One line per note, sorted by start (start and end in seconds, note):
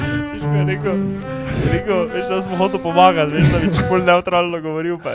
0.00 0.41 D4
0.41 0.82 D3
0.83 1.21 G3
1.21 1.62 C4
1.63 1.84 B3
1.89 2.07 A3
2.07 2.49 B3
2.49 2.88 C4
2.88 3.29 C#4
3.32 3.73 D4
3.74 4.13 B3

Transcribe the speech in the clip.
Veš, ko je rekel, je rekel, veš, da smo hotel pomagati, veš, da bi čim bolj neutralno govoril, pa